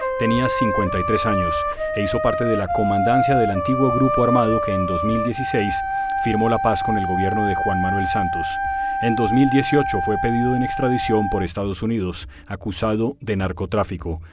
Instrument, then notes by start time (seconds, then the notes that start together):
flute
0.00 C5
0.85 D5
1.76 D#5
2.66 F5
3.53 D5
5.29 G5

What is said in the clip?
tenía 53 años e hizo parte de la comandancia del antiguo grupo armado que en 2016 firmó la paz con el gobierno de Juan Manuel Santos. En 2018 fue pedido en extradición por Estados Unidos, acusado de narcotráfico.